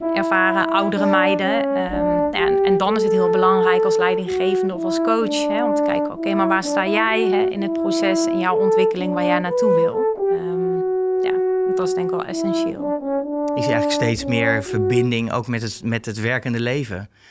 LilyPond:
\new Staff \with { instrumentName = "horn" } { \time 4/4 \tempo 4 = 127 e'2 d'4 cis'4 | d'4 g'4 a'2~ | a'4 fis'4 e'4 d'4~ | d'4 e'4 d'8 e'8 fis'4 |
e'2 a'4 d'4 | b'4 a'8 g'8 fis'2~ | fis'2 e'4 d'8 cis'8 | d'2 cis'4 fis'4 | }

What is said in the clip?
ervaren oudere meiden. Ja, en dan is het heel belangrijk als leidinggevende of als coach hè, om te kijken: oké, maar waar sta jij in het proces en jouw ontwikkeling waar jij naartoe wil? Um, ja, dat is denk ik wel essentieel. Ik zie eigenlijk steeds meer verbinding ook met het, met het werkende leven.